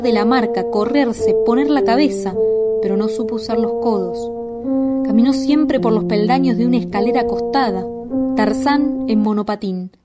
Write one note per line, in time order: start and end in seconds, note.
0.00 1.15 A#3
1.17 1.75 A3
1.75 2.32 G3
2.32 3.48 A3
3.48 4.63 A#3
4.63 5.75 C4
5.75 6.91 F3
6.94 8.09 A#3
8.10 9.25 C4